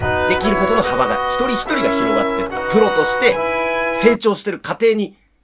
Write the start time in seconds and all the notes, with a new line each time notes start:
0.00 B3 D#4 F#4 B4
0.41 E4 C#5
0.83 F#4 B4 D#5
1.66 C#4 E4 A#4 E5
2.49 D#4 F#4 B4 F#5
3.31 E4 G#5